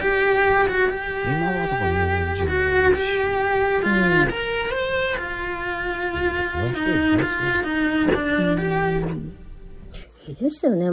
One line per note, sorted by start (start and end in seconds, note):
0.00 0.68 G4
0.68 0.89 F#4
0.89 2.47 G4
2.48 2.93 F#4
2.93 3.82 G4
3.82 4.27 F4
4.29 4.71 A#4
4.71 5.16 C5
5.16 6.74 F4
6.74 7.19 D#4
7.22 7.63 F4
7.63 8.09 D#4
8.14 8.57 D4
8.57 9.02 G4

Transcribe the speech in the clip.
今はだから日本人も多いし、うん。うでもいろんな人行きますよ。だかーん。いいですよね。